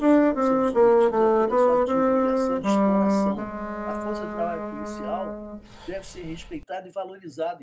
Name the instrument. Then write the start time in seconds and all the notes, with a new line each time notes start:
bassoon
0.00 D4
0.34 C4
0.74 A#3
1.10 A3
1.49 B3
1.86 C4
2.62 G3
3.35 G#3